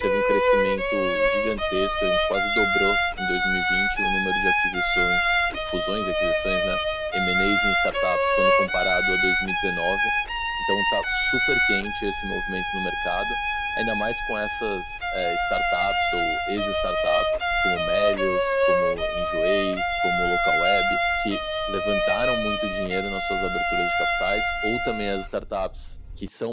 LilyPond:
\new Staff \with { instrumentName = "violin" } { \time 4/4 \tempo 4 = 76 b'4 cis''4 dis''4 f''4 | fis''4 gis''4 f''4 dis''4~ | dis''4 f''4 cis''4 fis''4 | gis''4 ais''4 fis''4 gis''4~ |
gis''2. f''4~ | f''4 dis''4 f''8 dis''8 cis''4 | dis''4 f''2 dis''4~ | dis''4 f''2. | }